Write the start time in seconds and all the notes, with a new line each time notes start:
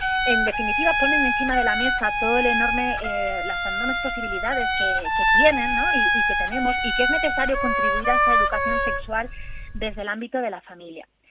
0.00 F#5
0.52 G#5
1.52 F#5
2.01 G#5
3.03 F5
4.50 F#5
5.04 A5
5.51 G#5
6.51 F#5
7.53 C#5
8.03 D5
8.50 C#5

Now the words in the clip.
En definitiva, ponen encima de la mesa todo el enorme, eh, las enormes posibilidades que, tienen, ¿no? Y, y que tenemos y que es necesario contribuir a esa educación sexual desde el ámbito de la familia.